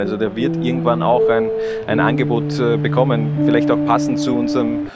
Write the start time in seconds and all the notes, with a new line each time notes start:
0.00 F#3
0.36 E3
1.11 A3
1.89 D3
3.35 D4